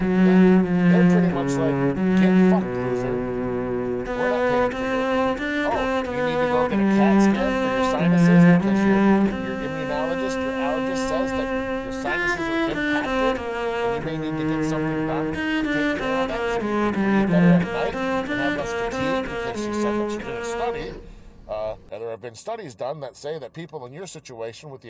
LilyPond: \new Staff \with { instrumentName = "cello" } { \time 4/4 \tempo 4 = 92 fis4 f4 cis4 fis4 | b,2~ b,16 b4 c'8.~ | c'16 d'8 c'8 b4 g4 c'8.~ | c'16 f4 g4 c'4.~ c'16~ |
c'2~ c'8 f'8 e'8 d'8 | c'8 ais4 dis2 dis'8 | d'8 c'8 ais8 gis8 g8 f8 ais8 c'8 | d'8 ais8 c'8 ais8 gis4 ais4 | }